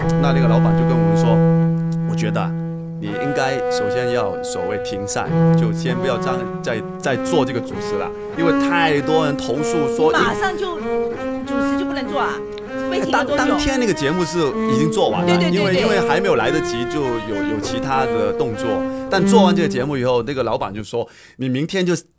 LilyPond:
\new Staff \with { instrumentName = "double bass" } { \time 4/4 \tempo 4 = 97 e1~ | e4 b2.~ | b8 e4 fis2 c'8~ | c'8 gis4 cis'4 c'4 ais8~ |
ais8 gis4 ais8 c'8 cis'4 gis8~ | gis8 c'4 d'4 dis'4 a8~ | a8 f4 ais4 f'4 dis'8 | d'8 c'8 ais4 c'4 g4 | }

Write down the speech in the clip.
那那个老板就跟我们说，我觉得。你应该首先要所谓停赛，就先不要这样再再做这个主持了，因为太多人投诉说马上就主持就不能做啊，被停？当当天那个节目是已经做完了，对对对对，因为因为还没有来得及就有有其他的动作，但做完这个节目以后，那个老板就说你明天就